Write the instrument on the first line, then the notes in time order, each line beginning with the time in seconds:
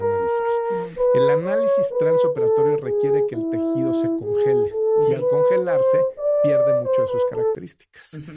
horn
0.00 A#4
0.96 B4
1.42 C#5
1.90 B4
2.35 A4
2.83 G#4
3.32 E4
4.22 G#4
4.70 A4
5.18 B4
5.64 C5
6.17 D5
6.84 C5
7.08 B4
7.33 A4